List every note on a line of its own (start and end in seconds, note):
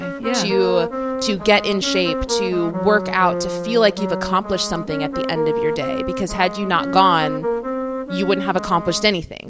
0.00 0.20 C#4
0.23 0.45 C4
0.48 0.89 A#3
0.89 1.35 C4
1.39 1.80 G#3
1.80 2.03 C#4
2.04 2.26 C4
2.27 2.50 A#3
2.50 2.72 G#3
2.72 3.17 F#3
3.18 3.95 F3
3.95 4.41 F#3
4.42 4.86 G#3
4.86 5.09 C#4
5.12 5.33 C4
5.33 5.78 A#3
5.78 6.24 C4
6.27 6.73 G#3
6.73 7.18 C#4
7.18 7.40 C4
7.41 7.62 A#3
7.62 8.06 C4
8.06 8.51 C#4
8.53 9.06 G#3